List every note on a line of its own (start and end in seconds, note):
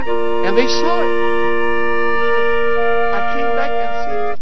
0.00 4.35 A#3
0.00 2.17 F4
0.00 4.35 D5
0.00 2.70 A#5
2.17 4.06 A#4
2.74 4.35 F5
4.07 4.34 G#4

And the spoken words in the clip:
And they saw it. He said, I came back and see it just